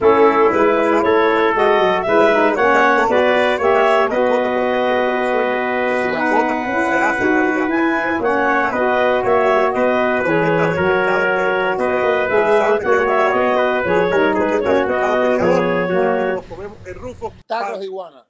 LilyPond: <<
  \new Staff \with { instrumentName = "clarinet" } { \time 4/4 \tempo 4 = 117 a'4 b'4 cis''4 dis''4 | e''4 fis''4 d''4 e''4 | dis''1 | fis''2. gis''4 |
fis''4 dis''4 e''4 dis''4 | cis''2. dis''4 | e''4 fis''8 e''8 dis''4 cis''4 | b'8 cis''8 dis''4 cis''2 | }
  \new Staff \with { instrumentName = "trumpet" } { \time 4/4 e'2 a'2 | b'4 cis''4 b'4 cis''4 | b'1~ | b'1 |
cis''4 b'4 cis''4 b'4~ | b'4 ais'2 b'4~ | b'4 cis''4. b'4 ais'8 | gis'8 fis'4. gis'4 fis'4 | }
  \new Staff \with { instrumentName = "saxophone" } { \time 4/4 cis'4 e'2 fis'4 | e'8 dis'8 cis'4 fis'4 g'4 | fis'1 | dis'4 e'4 fis'4 e'4 |
cis'4 fis'2. | gis'4 fis'2. | gis'4 fis'2 gis'8 dis'8~ | dis'8 cis'8 b2 ais4 | }
  \new Staff \with { instrumentName = "tuba" } { \time 4/4 a4 gis4 a4 gis8 fis8 | gis4 ais4 b4 ais4 | b1~ | b4 cis'4 dis'4 e'4 |
ais4 b4 ais4 b4 | e4 fis2 b8 ais8 | gis4 ais4 b4 f8 g8 | gis8 ais8 b4 f4 fis4 | }
>>